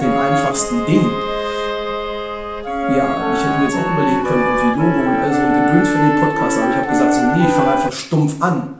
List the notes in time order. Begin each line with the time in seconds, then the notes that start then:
0.00 C#3 G#4 C#5 F5
0.53 G#3 C5 D#5
2.63 C#4 C#5 F5
3.15 A3 C#4 F#5
3.44 G#3
3.71 F#3 F#4 A5
4.21 B3 D5 G#5
4.74 C#4 E4 A4
5.04 G5
5.28 D4 F#5
5.79 A5
6.32 C#4 E4
6.60 G5
6.84 D4 F#5
7.37 B3 B4 G5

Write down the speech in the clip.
den einfachsten Dingen ja, ich hätte mir jetzt auch überlegen können, irgendwie Logo und all so ein Gedöns für den Podcast, aber ich habe gesagt, so, nee, ich fange einfach stumpf an.